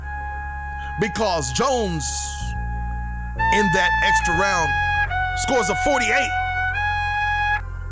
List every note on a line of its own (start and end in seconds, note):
0.00 3.38 G#5
3.38 4.21 A5
4.21 5.06 G#5
5.09 6.74 F#5
6.74 7.58 G#5